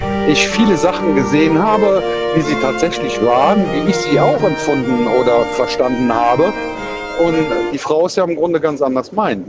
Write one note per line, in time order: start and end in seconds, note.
0.00 0.49 G3
0.00 0.48 G4
0.00 0.48 A#4
0.00 0.96 D5
0.48 0.96 F#3
0.48 1.45 D4
0.48 0.96 A4
0.96 1.44 G3
0.96 1.68 G4
0.96 1.68 A#4
1.44 1.93 D#3
1.44 1.93 D#4
1.68 1.92 A4
1.68 1.92 C5
1.93 2.41 A#3
1.93 3.37 F4
1.93 2.44 A#4
1.93 2.42 D5
2.42 2.90 A3
2.42 2.90 C5
2.42 2.90 F5
2.90 3.10 A#3
2.90 6.28 A#4
2.90 3.65 D5
3.10 3.34 G#3
3.37 3.65 G3
3.37 3.86 G4
3.65 3.86 F3
3.65 3.86 D#5
3.86 4.10 D#3
3.86 4.36 F4
3.86 4.35 F5
4.10 4.34 D3
4.36 4.83 D#3
4.36 4.84 D#4
4.36 4.83 G5
4.83 5.79 A#3
4.83 5.79 D4
4.83 5.80 F5
5.79 7.24 D#4
5.79 6.04 D#4
5.79 6.76 G5
6.07 6.29 D4
6.28 6.52 C4
6.28 7.25 C5
6.52 6.76 A#3
6.76 7.25 G#3
6.76 7.73 F5
7.25 7.73 A#3
7.25 7.73 D4
7.25 7.49 A#4
7.49 7.73 F4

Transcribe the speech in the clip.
ich viele Sachen gesehen habe, wie sie tatsächlich waren, wie ich sie auch empfunden oder verstanden habe. Und die Frau ist ja im Grunde ganz anders meint.